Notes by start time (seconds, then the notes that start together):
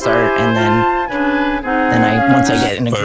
0.00 E4 G4 C5 G#5
0.53 F4 A5
1.07 C#3 D4 B4 G#5
1.61 C4 D#4 G#4 F#5
2.15 C#4 F5
2.41 D#4 F#5